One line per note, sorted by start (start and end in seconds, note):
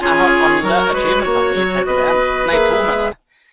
0.00 0.62 C#4
0.00 0.62 F4
0.00 0.63 G#4
0.00 1.85 C#5
0.62 0.92 F#3
0.62 2.50 F#4
0.62 0.93 A#4
0.92 1.23 G#3
0.92 1.23 B4
1.23 1.54 A#3
1.23 1.85 C#5
1.54 1.86 F#3
1.85 2.49 B3
1.85 3.11 B4
1.85 2.47 D#5
2.49 2.81 A#3
2.49 3.12 G#4
2.49 3.12 E5
2.81 3.12 G#3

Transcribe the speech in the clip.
Jeg har alle achievementsene i Fable 1. Nei, 2, mener jeg.